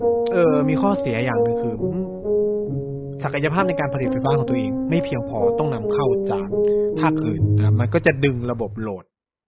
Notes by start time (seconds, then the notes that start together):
0.00 A#3
0.45 C4
0.90 C#4
1.32 A#3
1.80 F#3
2.23 G#3
2.67 C#3
3.58 C#4
4.04 C4
4.26 A#3
4.47 C4
4.90 C#4
5.39 A#3
5.81 G#3
6.02 G3
6.50 G#3
6.92 D#3
7.39 G#2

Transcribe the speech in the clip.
เออ มีข้อเสียอย่างหนึ่งคือศักยภาพในการผลิตไฟฟ้าของตัวเอง ไม่เพียงพอต้องนำเข้าจากภาคอื่นนะครับ มันก็จะดึงระบบโหลด